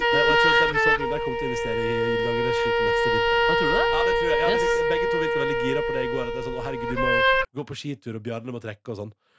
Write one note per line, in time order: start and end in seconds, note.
0.00 0.73 A#4
0.73 0.98 A4
0.99 6.94 A#4
6.95 7.45 C5